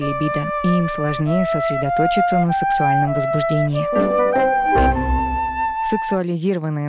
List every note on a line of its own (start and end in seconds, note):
0.00 1.24 D5
1.25 1.83 E5
1.83 2.45 F5
2.47 3.06 G5
3.06 3.68 E5
3.72 4.32 D5
4.32 4.93 G5
4.94 6.17 A5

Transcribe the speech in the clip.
либидо, и им сложнее сосредоточиться на сексуальном возбуждении. Сексуализированное